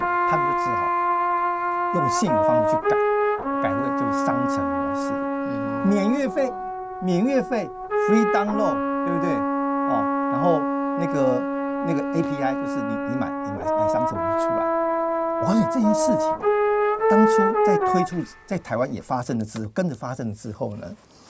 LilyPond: \new Staff \with { instrumentName = "trombone" } { \time 4/4 \tempo 4 = 106 f'1 | dis'4 gis'4 cis'2~ | cis'2. fis'4~ | fis'2 gis'4 cis'4~ |
cis'1~ | cis'1 | dis'4 e'2. | dis'4 gis'4 a'4 gis'8 fis'8 | }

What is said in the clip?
他们就只好用现有的方式去改，改为就是商城模式，免月费、免月费，free download，对不对？哦，然后那个那个 API 就是你你买你买买商城模式出来，我告诉你这件事情啊。当初在推出，在台湾也发生了之后，跟着发生了之后呢，